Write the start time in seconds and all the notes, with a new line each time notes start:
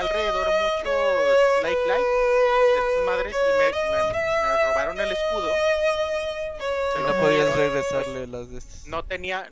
0.00 D#5
0.84 C#5
1.64 B4
3.31 C#5
3.72 D#5
4.13 E5
4.95 D#5
6.59 C#5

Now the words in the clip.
alrededor muchos like likes de estas madres y me, me robaron el escudo no podías regresarle las de estas. No tenía,